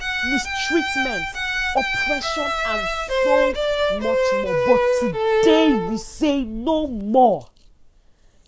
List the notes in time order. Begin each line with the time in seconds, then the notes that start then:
0.00 F#5
0.44 G5
1.34 F#5
1.76 G5
2.22 E5
3.08 C5
3.54 D5
4.01 C5
4.45 B4
5.12 A4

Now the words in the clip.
mistreatment, oppression, and so much more. But today we say no more.